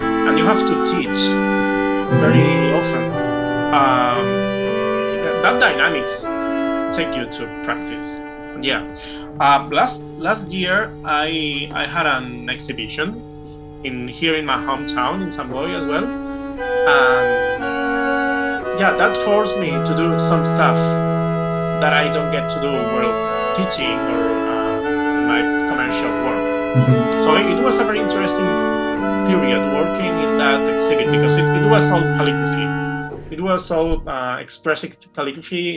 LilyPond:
<<
  \new Staff \with { instrumentName = "clarinet" } { \time 4/4 \tempo 4 = 58 a'4 b'4 c''4 d''4~ | d''2 e''4 fis''4~ | fis''1~ | fis''1 |
g''4 fis''4 dis''4 e''4~ | e''1 | fis''4 e''2 d''4 | e''2 fis''2 | }
  \new Staff \with { instrumentName = "violin" } { \time 4/4 e'8 fis'8 g'2~ g'8 a'8 | b'2 a'2~ | a'1~ | a'1 |
b'4 cis''4 b'2~ | b'2 cis''4 a'4~ | a'4 b'4 a'8 g'8 fis'4 | b'4 a'2. | }
  \new Staff \with { instrumentName = "clarinet" } { \time 4/4 c'4 d'4 e'4 d'4 | g'2 e'4 d'4~ | d'1~ | d'1~ |
d'4 cis'4 fis'4 gis'4~ | gis'2 a'4 e'4 | d'2 cis'4 d'4~ | d'4 cis'4 d'4 cis'4 | }
  \new Staff \with { instrumentName = "double bass" } { \time 4/4 a4 g4 e4 b,4 | g8 a8 b4 cis'4 d'4~ | d'4 d2.~ | d2 d'4 cis'4 |
b4 ais4 b4 e4~ | e2 a8 b8 cis'4 | d'4 gis4 a4 b8 a8 | g4 a4 d2 | }
>>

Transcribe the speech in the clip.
and you have to teach mm-hmm. very often, um, that, that dynamics take you to practice. And yeah, uh, last last year I I had an exhibition in here in my hometown in Sant Boi as well, and yeah, that forced me to do some stuff that I don't get to do while teaching or um, in my commercial work. Mm-hmm. So it, was a very interesting period working in that exhibit because it, it was all calligraphy. It was all uh, expressive calligraphy.